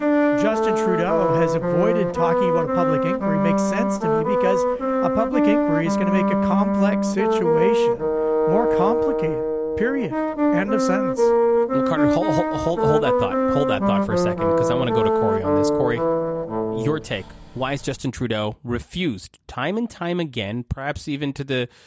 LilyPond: \new Staff \with { instrumentName = "bassoon" } { \time 4/4 \tempo 4 = 113 d'4 a4 e4 f4 | b4 c'4 g4. a8 | b4 c'4 d'4 g4~ | g4. a8 ais4 dis4~ |
dis2. dis'8 d'8 | c'4 ais4 c'8 d'8 dis'4 | a8 b8 c'4 g8 f8 e4 | a4 d4 e4 a,4 | }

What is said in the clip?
Justin Trudeau has avoided talking about a public inquiry makes sense to me because a public inquiry is going to make a complex situation more complicated. Period. End of sentence. Well, Carter, hold, hold, hold that thought. Hold that thought for a second because I want to go to Corey on this. Corey, your take. Why is Justin Trudeau refused time and time again, perhaps even to the